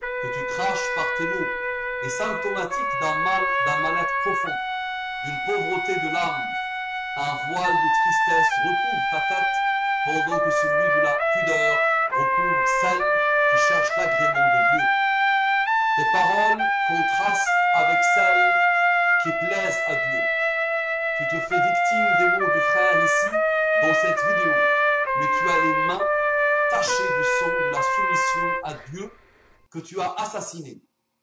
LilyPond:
\new Staff \with { instrumentName = "trumpet" } { \time 4/4 \tempo 4 = 67 b'2. cis''4~ | cis''4 fis''2.~ | fis''8 a''4 g''2 d''8~ | d''8 e''4 c''4 d''4 e''8 |
f''8 g''4 a''4 g''4 f''8~ | f''4. e''2~ e''8 | f''4 d''4 dis''4 d''4 | c''4 d''4 b'4 c''4 | }